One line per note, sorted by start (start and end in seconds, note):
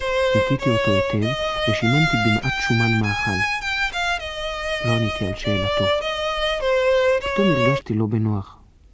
0.00 0.58 C5
0.58 1.18 C#5
1.22 1.81 D#5
1.81 2.41 F5
2.42 3.02 G5
3.03 3.61 G#5
3.61 3.91 G5
3.92 4.19 F5
4.19 5.39 D#5
5.43 6.01 D5
6.01 6.60 D#5
6.60 7.20 C5
7.20 7.80 C#5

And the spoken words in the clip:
ניקיתי אותו היטב ושימנתי במעט שומן מאכל. לא עניתי על שאלתו. פתאום הרגשתי לא בנוח.